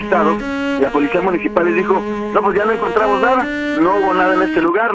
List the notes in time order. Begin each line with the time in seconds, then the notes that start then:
0.00 G#3
0.39 C#4
0.85 A#3
1.28 G#3
2.56 A#3
2.99 C4
3.40 D4
3.82 D#4